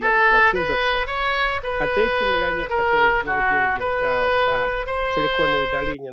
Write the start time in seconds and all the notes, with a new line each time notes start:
0.01 A4
0.54 B4
1.06 C#5
1.63 B4
2.69 A#4
3.26 F#4
3.79 B4
4.86 C5